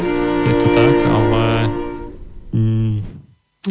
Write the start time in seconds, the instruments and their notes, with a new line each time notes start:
0.00 cello A#2, viola F3, violin D4 A#4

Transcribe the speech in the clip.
je to tak, ale... Mm,